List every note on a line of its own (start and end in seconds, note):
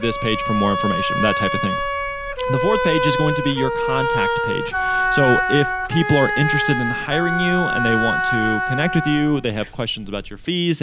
0.00 2.35 C#5
2.36 3.54 B4
3.55 4.71 A#4
4.71 5.88 F#4
5.90 7.07 G#4
7.09 9.44 F#4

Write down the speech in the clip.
this page for more information, that type of thing. The fourth page is going to be your contact page. So if people are interested in hiring you and they want to connect with you, they have questions about your fees,